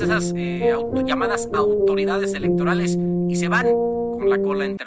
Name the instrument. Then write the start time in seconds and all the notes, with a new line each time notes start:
tuba
0.00 F3
0.60 A#3
0.92 C4
1.19 A#3
1.51 G#3
1.78 G3
2.42 F3
3.61 A#3
4.21 G3